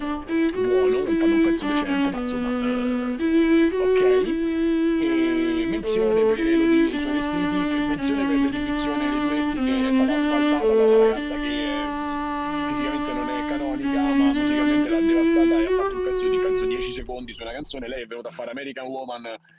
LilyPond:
\new Staff \with { instrumentName = "viola" } { \time 4/4 \tempo 4 = 113 d'8 e'8 fis'4 e'4 d'8 cis'8 | b2 e'4 fis'4 | e'2. a4 | e'4 d'2 cis'4 |
d'2 c'4 d'4 | a4 d'2.~ | d'2 cis'4 d'4 | e'4. fis'16 g'16 fis'2 | }